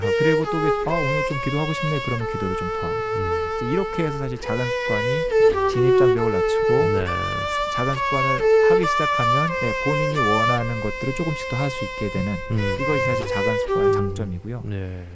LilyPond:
\new Staff \with { instrumentName = "viola" } { \time 4/4 \tempo 4 = 136 ais'4 gis'4 c''4 cis''4~ | cis''4 a'2.~ | a'2 b'2 | a'8 g'8 fis'4 a'2 |
d''2 cis''4 a'4 | d''4. c''4. d''4 | c''1~ | c''8 b'8 c''4 b'4 g'4 | }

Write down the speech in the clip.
하고 그리고 또아 오늘 좀 기도하고 싶네 그러면 기도를 좀더 하고 음. 이제 이렇게 해서 사실 작은 습관이 음. 진입 장벽을 낮추고 네. 작은 습관을 하기 시작하면 네, 본인이 원하는 것들을 조금씩 더할수 있게 되는 음. 이것이 사실 작은 습관의 장점이고요. 네.